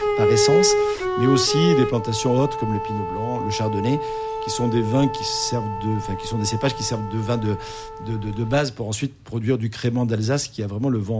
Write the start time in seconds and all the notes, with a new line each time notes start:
0.00 G#4
1.00 F#4
1.46 G#4
1.91 A4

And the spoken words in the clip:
par essence, mais aussi des plantations hautes comme le Pinot Blanc, le Chardonnay, qui sont des vins qui servent de, enfin, qui sont des cépages qui servent de vin de, de, de- de base pour ensuite produire du crément d'Alsace, qui a vraiment le vent